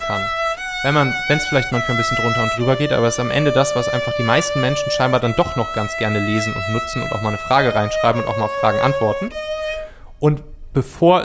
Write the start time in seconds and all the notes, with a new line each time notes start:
0.00 E5
0.57 F#5
1.72 E5
2.59 D5
5.22 E5
7.56 D#5
8.13 C#5
9.30 D#5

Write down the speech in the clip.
kann, wenn man, wenn es vielleicht manchmal ein bisschen drunter und drüber geht, aber es ist am Ende das, was einfach die meisten Menschen scheinbar dann doch noch ganz gerne lesen und nutzen und auch mal eine Frage reinschreiben und auch mal Fragen antworten. Und bevor